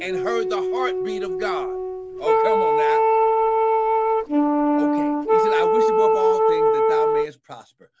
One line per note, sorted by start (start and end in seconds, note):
0.00 2.23 F#4
2.23 4.23 A4
4.26 5.25 D4
5.25 7.25 A4